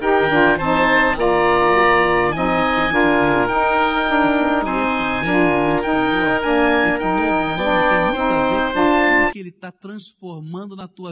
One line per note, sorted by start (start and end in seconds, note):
0.00 0.29 D#4
0.00 0.29 G4
0.00 0.57 A#4
0.00 0.58 G5
0.29 0.59 D4
0.29 0.59 F4
0.57 1.16 C4
0.57 1.16 D#4
0.57 1.15 C5
0.57 1.17 A5
1.16 2.33 A#3
1.16 2.33 F4
1.16 2.35 D5
1.16 2.31 A#5
2.31 2.91 C4
2.31 2.90 D#4
2.31 2.93 D#5
2.31 3.47 G#5
2.90 3.48 D4
2.90 3.48 F4
2.90 4.66 A#4
3.47 4.06 D#4
3.47 5.24 D#4
3.47 4.64 G5
4.09 4.65 D4
4.65 5.24 C4
4.65 5.24 C5
4.65 5.81 G#5
5.25 5.83 D4
5.25 5.82 F4
5.25 7.58 A#4
5.82 6.40 D#4
5.82 6.43 D#4
5.82 6.40 G5
6.42 7.00 A#3
6.42 7.00 D4
6.42 6.99 G#5
6.99 7.56 D#4
6.99 7.58 D#4
6.99 8.74 G5
7.56 8.14 B3
7.56 8.15 D4
7.56 8.12 D5
8.12 8.72 C4
8.12 8.72 D#4
8.12 9.29 C5
8.72 9.31 D4
8.72 9.30 F4
8.72 9.33 A5